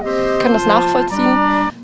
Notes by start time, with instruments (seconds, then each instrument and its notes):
0.00 bassoon C4, clarinet G4, oboe C5, flute D#5
0.48 clarinet F4, flute A5
0.63 bassoon F3
1.09 bassoon G3, clarinet D4, oboe D5, flute A#5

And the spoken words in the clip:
können das nachvollziehen,